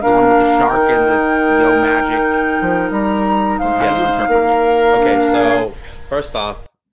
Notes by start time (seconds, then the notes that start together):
0.00 A#3 D4 A#4 F5
0.68 D#3 D#4 G5
2.60 F3
2.90 G3 A#5
3.58 G#3 C5 F5
4.27 A#3 A#4
4.96 D4
5.32 G#4